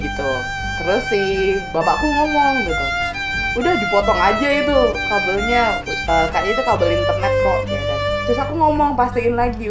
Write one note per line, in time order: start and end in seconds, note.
0.00 1.80 G5
1.80 2.24 A5
2.24 2.68 G5
2.68 3.13 F5
3.13 3.58 G5
3.60 4.03 F5
4.03 4.48 E5
4.50 4.94 D5
4.94 5.36 G5
5.36 5.82 F5
5.85 6.07 G5
6.07 6.30 F5
6.33 6.78 E5
6.78 7.19 D5
7.19 7.64 C5
7.67 8.57 D5